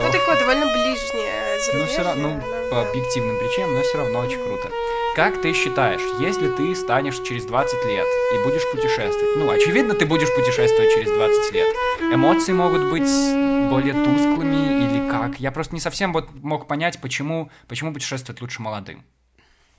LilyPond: \new Staff \with { instrumentName = "violin" } { \time 4/4 \tempo 4 = 125 cis''4 dis''4 cis''2~ | cis''4 b'2.~ | b'4.~ b'16 ais'4 fis'4~ fis'16~ | fis'2.~ fis'8. b'16~ |
b'2~ b'16 a'8 gis'4~ gis'16~ | gis'4 b'4 a'4 gis'4 | a'8 b'8 e'4 fis'4 cis'4~ | cis'4 d'4 cis'2 | }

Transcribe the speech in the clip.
Ну, такое довольно ближнее зарубежье. Ну, все равно, ну, по да. объективным причинам, но все равно очень mm. круто. Как ты считаешь, если ты станешь через 20 лет и будешь путешествовать, ну, очевидно, ты будешь путешествовать через 20 лет, эмоции могут быть более тусклыми или как? Я просто не совсем вот мог понять, почему, почему путешествовать лучше молодым.